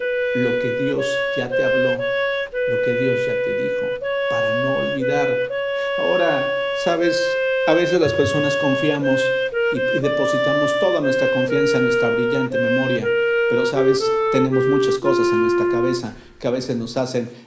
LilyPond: \new Staff \with { instrumentName = "clarinet" } { \time 4/4 \tempo 4 = 120 b'2 cis''4 c''4 | cis''4 b'2. | cis''2 b'4 cis''4~ | cis''2 c''2 |
cis''2 c''4 ais'8 c''8 | d''2 c''4 ais'4~ | ais'4 c''4 ais'4. g'8 | a'4 g'4 f'2 | }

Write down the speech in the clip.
lo que Dios ya te habló, lo que Dios ya te dijo, para no olvidar. Ahora, sabes, a veces las personas confiamos y, depositamos toda nuestra confianza en nuestra brillante memoria, pero sabes, tenemos muchas cosas en nuestra cabeza que a veces nos hacen